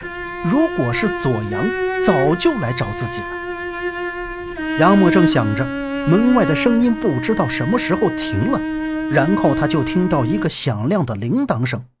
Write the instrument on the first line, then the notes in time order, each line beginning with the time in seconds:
cello
0.02 F4
1.52 F#4
2.30 F4
4.56 D#4
5.31 C#4
6.85 D#4